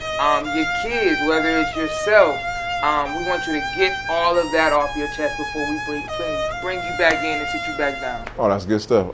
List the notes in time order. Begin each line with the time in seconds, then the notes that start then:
0.00 D#5
0.44 F5
0.90 G5
1.31 F5
1.72 D#5
2.20 F5
3.04 G5
4.33 A#5
4.80 G#5
6.08 D#5
6.51 F5